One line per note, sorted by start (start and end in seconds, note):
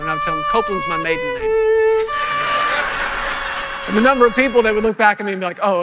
0.00 0.69 D5
0.69 1.04 C#5
1.04 1.39 B4
1.39 2.07 A4
2.07 2.77 D5
2.77 4.86 C#5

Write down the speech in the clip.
And I would tell them, Copeland's my maiden name. and the number of people that would look back at me and be like, oh,